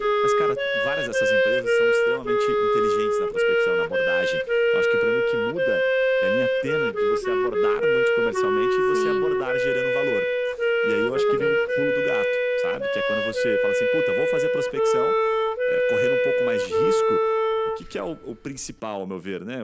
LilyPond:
\new Staff \with { instrumentName = "clarinet" } { \time 4/4 \tempo 4 = 108 gis'4 cis''4 c''4 ais'4 | gis'2 ais'4 c''4 | ais'2 c''2 | ais'8 gis'8 fis'8 gis'8 ais'4 fis'4~ |
fis'4 b'2 ais'4 | gis'8 ais'8 b'2 cis''4 | b'2~ b'8 a'4. | b'2 a'2 | }